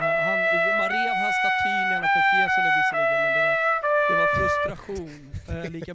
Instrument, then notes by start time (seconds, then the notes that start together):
trumpet
0.00 E5
0.89 F#5
2.02 G5
2.47 F#5
2.92 E5
3.82 D5